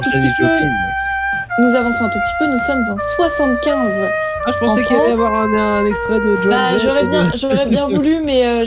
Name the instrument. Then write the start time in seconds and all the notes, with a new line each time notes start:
trumpet
0.00 G5
1.48 F5
2.96 D5
3.68 D#5
4.39 D5
5.16 C5
5.90 A#4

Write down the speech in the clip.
tout petit peu. Nous avançons un tout petit peu. Nous sommes en 75. Ah, je pensais En qu'il allait y avoir un, un extrait de John Bah, j'aurais bien, de- j'aurais bien voulu, mais